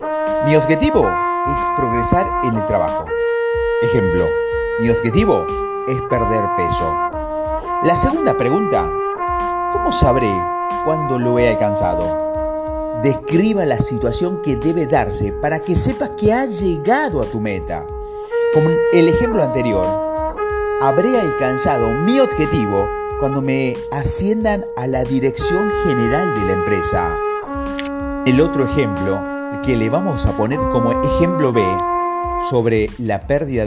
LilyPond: \new Staff \with { instrumentName = "trombone" } { \time 4/4 \tempo 4 = 59 dis'4 f'4. dis'8 ais'4~ | ais'4 g'4 f'4 dis'8 f'8 | g'4 f'2 dis'4~ | dis'4 gis'2.~ |
gis'2 ais'4 dis'4 | gis'2. ais'4~ | ais'4 gis'2 cis'4~ | cis'2 c'4 f'4 | }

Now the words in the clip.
mi objetivo es progresar en el trabajo. Ejemplo, mi objetivo es perder peso. La segunda pregunta, ¿cómo sabré cuándo lo he alcanzado? Describa la situación que debe darse para que sepas que has llegado a tu meta. Como el ejemplo anterior, habré alcanzado mi objetivo cuando me asciendan a la dirección general de la empresa. El otro ejemplo que le vamos a poner como ejemplo B sobre la pérdida